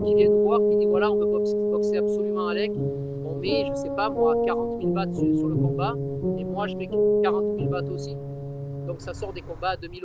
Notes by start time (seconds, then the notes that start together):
0.00 G#3
2.76 C#3
3.47 C#4
4.15 A#3
4.82 F3
5.17 D#3
5.55 C#3
6.21 F#3
6.90 G#3
7.59 C#3